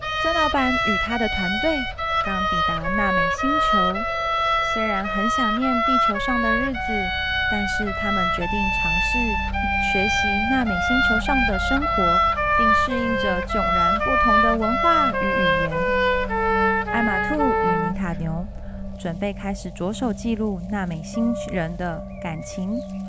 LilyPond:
\new Staff \with { instrumentName = "oboe" } { \time 4/4 \tempo 4 = 107 dis''4 e''4 fis''4. e''8 | dis''4 cis''4 dis''4 e''4~ | e''4 dis''4 e''4 cis''4 | fis''2 e''4 a''4~ |
a''4 g''2 f''4 | g''8 f''8 e''4 d''4 c''4 | e''4 d''4 e''4 c''4 | b'4 a'4 gis'4 a'4 | }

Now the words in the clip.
曾老板与他的团队刚抵达纳美星球，虽然很想念地球上的日子，但是他们决定尝试学习纳美星球上的生活，并适应着迥然不同的文化与语言。艾玛兔与尼塔牛准备开始着手记录纳美星人的感情、